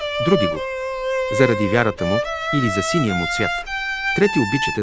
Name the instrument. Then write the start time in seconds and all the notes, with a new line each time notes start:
violin
0.00 D5
0.55 C5
1.97 D5
2.24 E5
3.07 F5
3.66 G5
4.22 A5